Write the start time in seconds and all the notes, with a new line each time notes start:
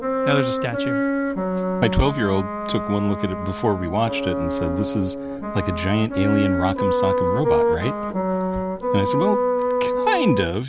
0.00 C4
0.72 C#4
1.35 F#3
2.03 G#3
4.04 C#3
5.41 G#3
6.08 C#4
6.75 B3
7.43 A#3
7.79 G#3
8.13 F#3
8.79 B3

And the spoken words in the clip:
Now there's a statue. My 12 year old took one look at it before we watched it and said, This is like a giant alien rock'em sock'em robot, right? And I said, Well, kind of.